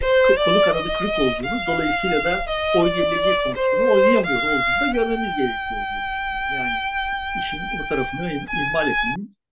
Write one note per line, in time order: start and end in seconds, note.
0.01 0.36 C5
0.36 0.72 D5
0.72 1.42 D#5
1.42 2.46 F5
2.46 2.82 D#5
2.82 3.52 D5
3.55 4.23 C5
4.23 4.93 F5
4.93 8.46 G5
8.47 9.16 G#5